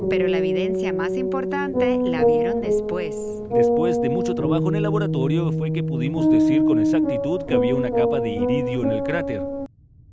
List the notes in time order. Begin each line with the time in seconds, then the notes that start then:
0.00 F#3
1.73 B3
2.18 A#3
2.63 G#3
3.50 A#3
4.40 D#3
6.16 D#4
7.03 C#4
7.50 B3
7.92 A#3
8.36 B3
8.82 C#4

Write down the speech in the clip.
Pero la evidencia más importante la vieron después. Después de mucho trabajo en el laboratorio fue que pudimos decir con exactitud que había una capa de iridio en el cráter.